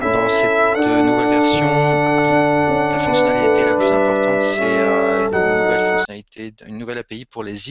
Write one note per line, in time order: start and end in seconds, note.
0.00 0.75 C#4
0.00 0.77 E4
0.00 3.03 A4
0.00 0.75 E5
0.75 1.51 D4
0.75 4.57 D4
0.75 3.78 F#5
1.52 2.28 D3
2.28 2.66 D4
2.68 3.06 C#4
3.03 3.40 B3
3.03 4.55 B4
3.40 3.78 A3
3.78 5.30 G3
3.78 5.31 E5
4.57 5.31 C#4
4.57 6.05 A4
5.31 6.05 F#3
5.31 6.05 D#4
5.31 6.05 F#5